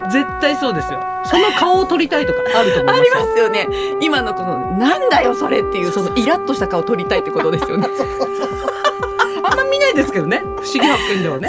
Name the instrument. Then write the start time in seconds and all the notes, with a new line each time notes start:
trombone
0.00 F#4
2.11 B4
3.14 A4
3.62 G4
4.13 F#4
5.20 G4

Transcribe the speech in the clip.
絶対そうですよ。その顔を撮りたいとかあると思いますありますよね。今のこのなんだよそれっていうそのイラッとした顔撮りたいってことですよね。あんま見ないですけどね。不思議発見ではね。